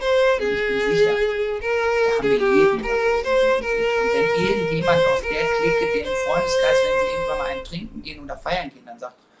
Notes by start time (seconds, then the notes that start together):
0.00 C5
0.39 G#4
1.61 A#4
2.22 G#4
2.39 G4
2.83 A#4
3.23 C5
3.61 A#4
4.80 C5
5.22 A#4
6.04 C5